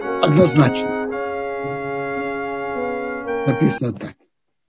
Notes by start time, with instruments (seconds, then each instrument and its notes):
0.00 tuba A#3, trombone C#4, horn F#4, trumpet F#5
0.54 tuba C4, trombone D#4, horn G#4
1.09 trombone C#4, tuba C#4, trumpet F5
1.63 tuba C#3
2.16 tuba C#4
2.74 tuba B3
3.24 tuba A#3, horn A#4, trumpet G5